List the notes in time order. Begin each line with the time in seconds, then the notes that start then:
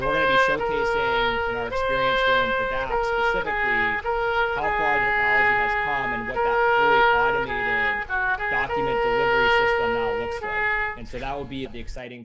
0.00 C5
0.58 A#4
1.71 C5
2.89 A#4
3.45 G#4
4.04 A#4
4.62 G#4
6.34 A#4
7.47 G#4
8.08 F#4
8.38 G#4
8.68 A#4
10.41 G#4